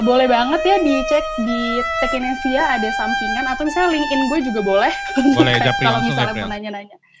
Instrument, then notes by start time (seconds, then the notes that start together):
violin
0.00 D#5
1.46 E5
2.20 G5
3.65 A5
4.40 G5